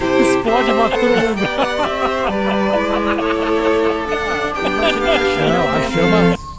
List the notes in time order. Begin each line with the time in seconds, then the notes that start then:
0.00 C3 E4 G4 C5
0.45 C4 G4 C5 E5
0.90 B3 A4 F#5
1.16 A3
1.34 B3 G4 D5 G5
1.59 F#5
1.83 C4 E5
2.06 C5
2.28 G3 B4 D5
2.73 G#3 E4
3.18 A3 A4 C#5
4.07 D4 F#5
4.53 B3 G4 G5
5.00 F5
5.44 C4 E5
5.89 F3 A4 F5